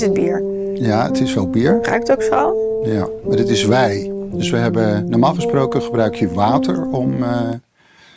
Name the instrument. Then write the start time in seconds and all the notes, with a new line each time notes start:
tuba
0.00 G3
1.07 C4
1.64 A#3
2.15 A3
3.23 G3
4.32 F3
5.38 A#3
6.46 C4